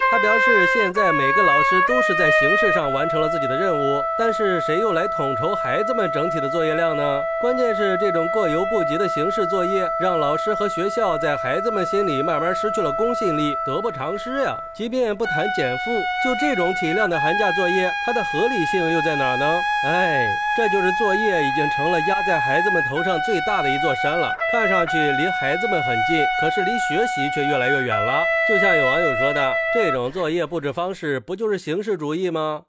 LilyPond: \new Staff \with { instrumentName = "trumpet" } { \time 4/4 \tempo 4 = 64 c''4 cis''4 dis''4 e''4~ | e''1~ | e''1~ | e''1~ |
e''16 fis''2 gis''4.~ gis''16~ | gis''1~ | gis''8 fis''4. e''8 fis''4.~ | fis''4.~ fis''16 e''2~ e''16 | }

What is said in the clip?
他表示，现在每个老师都是在形式上完成了自己的任务，但是谁又来统筹孩子们整体的作业量呢？关键是这种过犹不及的形式作业，让老师和学校在孩子们心里慢慢失去了公信力，得不偿失呀。即便不谈减负，就这种体量的寒假作业，它的合理性又在哪呢？哎，这就是作业已经成了压在孩子们头上最大的一座山了。看上去离孩子们很近，可是离学习却越来越远了。就像有网友说的，这种作业布置方式不就是形式主义吗？